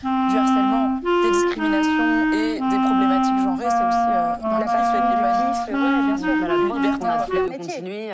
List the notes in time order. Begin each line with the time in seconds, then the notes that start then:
0.02 C4
1.02 F4
1.56 D#4
2.57 C4
3.60 A#3
4.40 A3
4.64 A#3
5.69 C#4
6.19 D#4
6.45 F4
6.71 C#4
7.00 A#3
7.27 F#4